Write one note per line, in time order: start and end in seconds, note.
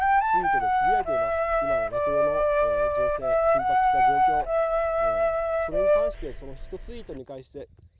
0.00 0.20 G5
0.20 0.41 A5
0.42 0.59 G5
0.59 1.02 F#5
1.04 1.90 E5
1.91 3.19 D5
3.20 3.58 E5
3.58 4.43 F#5
4.45 5.71 E5
5.71 6.14 D5